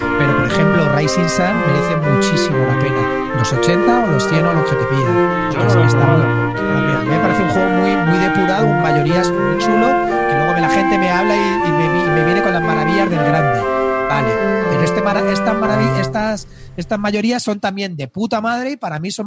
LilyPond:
<<
  \new Staff \with { instrumentName = "flute" } { \time 4/4 \tempo 4 = 119 ais'8 c''8 d''4 dis''4 d''4~ | d''4 c''2 d''4 | dis''8 d''8 c''2 ais'4~ | ais'4 dis''4 f''2 |
g''4 f''4 c''4 f''4 | g''2 a''2 | g''2 f''4 e''4~ | e''4 d''2 e''4 | }
  \new Staff \with { instrumentName = "trumpet" } { \time 4/4 f'4 ais'4 c''2 | b'4 g'4. a'8 ais'4~ | ais'2 a'4 f'4~ | f'4 ais'4 c''4 ais'4~ |
ais'2 a'8 ais'8 c''4 | d''4 c''2 d''4~ | d''4 c''4 d''4 c''4~ | c''2 b'4 c''4 | }
  \new Staff \with { instrumentName = "viola" } { \time 4/4 d'4 g'2 gis'4 | g'8 f'8 dis'2 f'4 | g'2 f'8 dis'8 d'4~ | d'4 dis'2 d'4 |
dis'4 f'2.~ | f'4 e'4 f'2~ | f'4. e'8 d'8 g'4. | a'2 g'2 | }
  \new Staff \with { instrumentName = "double bass" } { \time 4/4 ais8 a8 g4 c'4 f4 | g4 c4 c'4 ais8 gis8 | g8 f8 dis4 f4 ais,4~ | ais,4 g4 a4 ais4 |
dis4 d8 dis8 f8 g8 a4 | ais4 c'4 f'8 e'8 d'8 c'8 | ais4 a4 b4 c'4 | a8 g8 f4 g4 c4 | }
>>